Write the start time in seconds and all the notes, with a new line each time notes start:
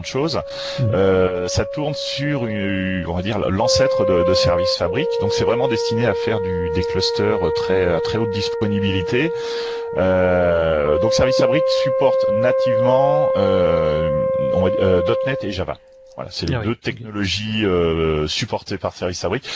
0.00 C#5
3.59 C5
4.84 A#4
10.82 C5